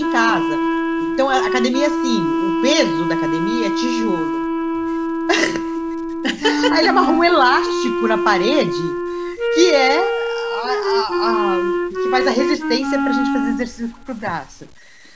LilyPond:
\new Staff \with { instrumentName = "clarinet" } { \time 4/4 \tempo 4 = 141 e'2. fis'4 | e'1~ | e'1~ | e'2. d'4 |
c'4 f'2.~ | f'2 ais'2~ | ais'4 gis'8 g'8 f'2 | fis'4 f'8 dis'8 cis'2 | }